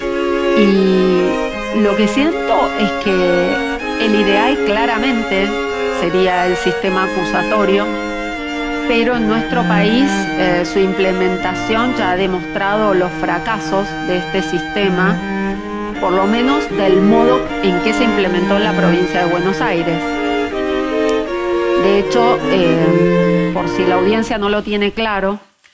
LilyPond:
<<
  \new Staff \with { instrumentName = "violin" } { \time 4/4 \tempo 4 = 79 cis''4 dis''2 f''4 | fis''4 gis''4 f''2 | fis''4 gis''4 f''2 | g''2 f''2 |
g''1~ | g''4 f''4 dis''4 f''4 | g''2 f''4 dis''4 | cis''4 c''8 cis''16 dis''16 c''4 ais'4 | }
  \new Staff \with { instrumentName = "violin" } { \time 4/4 gis'4. ais'8 c''4 cis''4~ | cis''4 gis'2 cis''4~ | cis''4 c''2 ais'4~ | ais'1~ |
ais'1~ | ais'4. gis'8 g'4 ais'4~ | ais'2~ ais'8 gis'8 g'8 a'8 | ais'4. a'16 g'16 a'4 f'4 | }
  \new Staff \with { instrumentName = "viola" } { \time 4/4 f'4 dis'4 gis'2 | cis'4 dis'4 cis'4 gis'4 | ais'4 dis'2 d'4 | dis'2. d'4 |
dis'1~ | dis'4 d'4 dis'4 d'4 | dis'2 d'4 dis'4 | f'4 fis'8 c'8 f'8 dis'8 d'4 | }
  \new Staff \with { instrumentName = "cello" } { \time 4/4 cis'4 c'4 gis4 cis'4 | ais4 c'4 cis'4. c'8 | ais4 gis2 ais4 | dis8 f8 g8 dis8 ais4 ais,4 |
dis2.~ dis8 f8 | g8 gis8 ais4 dis4 ais8 gis8 | g8 f8 dis4 ais4 c'4 | ais4 dis4 f4 ais,4 | }
>>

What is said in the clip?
Y lo que siento es que el ideal claramente sería el sistema acusatorio pero en nuestro país eh, su implementación ya ha demostrado los fracasos de este sistema, por lo menos del modo en que se implementó en la provincia de Buenos Aires. De hecho, eh, por si la audiencia no lo tiene claro,